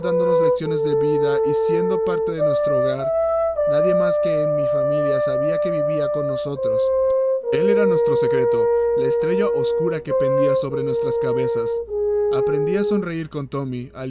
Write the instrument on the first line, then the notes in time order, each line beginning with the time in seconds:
horn
0.00 B4
0.63 A4
2.37 D5
2.98 E5
3.56 D5
6.55 C5
7.43 A#4
10.07 C5
10.70 A#4
11.87 G#4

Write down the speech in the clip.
dándonos lecciones de vida y siendo parte de nuestro hogar, nadie más que en mi familia sabía que vivía con nosotros. Él era nuestro secreto, la estrella oscura que pendía sobre nuestras cabezas. Aprendí a sonreír con Tommy, al